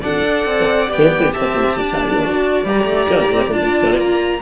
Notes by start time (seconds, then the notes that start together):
0.00 D4 A4 D5 F#5
0.45 C4
0.87 B3 G4 G5
1.32 C4 E5 A5
1.77 D4 D5
2.22 F#4
2.64 G3 G4 A#5
2.84 A3
3.09 A#3
3.31 C4
3.51 D4 F4 A5
3.95 A#3 A#5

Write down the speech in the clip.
Di, no? sempre è stato necessario la contrizione, senza contrizione